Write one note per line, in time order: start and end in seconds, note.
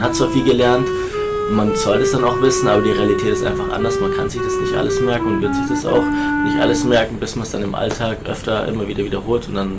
0.00 0.54 E4
0.56 1.09 F#4
1.09 1.63 G#4
1.63 1.89 A4
1.89 2.15 G4
2.15 3.76 F#4
3.76 4.30 G4
4.34 4.85 F#4
4.85 5.12 G4
5.16 5.41 E4
5.41 5.67 C#4
5.67 5.80 D4
5.85 5.92 E4
5.92 7.00 D4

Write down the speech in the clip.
hat zwar viel gelernt, man sollte es dann auch wissen, aber die Realität ist einfach anders. Man kann sich das nicht alles merken und wird sich das auch nicht alles merken, bis man es dann im Alltag öfter immer wieder wiederholt und dann